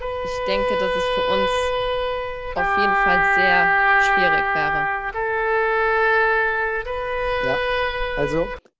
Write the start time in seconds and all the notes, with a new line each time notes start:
0.00 B4
2.55 G4
5.14 A4
6.85 B4